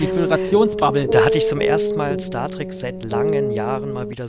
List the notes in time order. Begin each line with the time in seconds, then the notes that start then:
0.00 F#3
0.53 G#3
1.08 A3
1.56 G#3
2.06 F#3
3.09 G#3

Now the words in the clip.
die Föderationsbubble. Da hatte ich zum ersten Mal Star Trek seit langen Jahren mal wieder